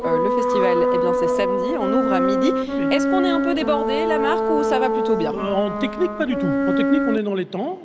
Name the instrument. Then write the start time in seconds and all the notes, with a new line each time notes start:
bassoon
0.00 B3
1.78 C4
2.66 C#4
3.60 A3
5.35 G#3
6.29 C#4